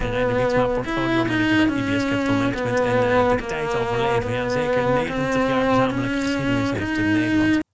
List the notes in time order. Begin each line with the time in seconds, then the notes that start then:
0.00 B3
0.85 E4
1.28 D#4
1.68 C#4
2.54 B3
3.39 A#3
4.22 B3
5.07 C4
5.90 C#4
6.78 D#4